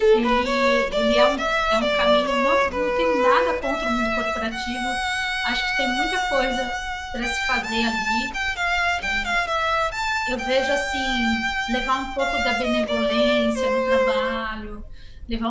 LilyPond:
\new Staff \with { instrumentName = "violin" } { \time 4/4 \tempo 4 = 133 a'8 b'8 cis''4 d''4 e''4 | d''4 cis''4 b'2 | e''2 fis''2~ | fis''1 |
g''4 a''4. g''8 f''4 | g''8 f''8 e''4 a''4 g''4~ | g''2. f''4 | dis''8 d''4. c''2 | }